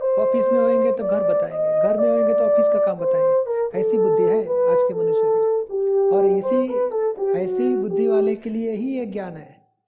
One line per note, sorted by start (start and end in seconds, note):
0.00 0.98 C5
1.00 1.49 D5
1.50 1.98 D#5
1.98 2.96 D5
2.98 3.46 C5
3.46 3.70 A#4
3.73 4.46 A4
4.46 4.92 B4
4.92 5.66 A4
5.69 6.42 G4
6.42 6.66 C5
6.68 6.91 B4
6.91 7.15 A4
7.17 7.39 G4
7.39 7.88 F#4
7.89 8.38 G4